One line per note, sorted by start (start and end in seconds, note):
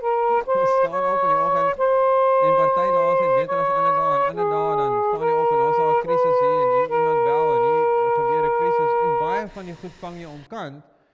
0.00 0.43 A#4
0.46 0.89 C5
0.90 1.75 C#5
1.77 3.46 C5
3.46 4.31 C#5
4.32 5.18 G#4
5.18 6.04 A#4
6.05 6.88 B4
6.88 9.45 A#4